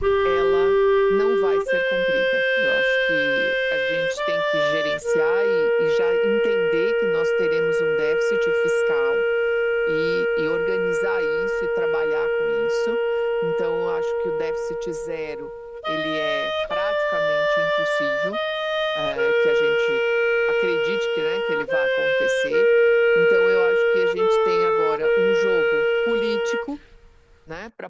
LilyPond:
\new Staff \with { instrumentName = "clarinet" } { \time 4/4 \tempo 4 = 72 g'2 c''2~ | c''4 d''4 ais'2~ | ais'1~ | ais'1~ |
ais'2. dis''4 | d''2 dis''4 ais'4~ | ais'2 c''4 ais'4~ | ais'4 a'4 ais'2 | }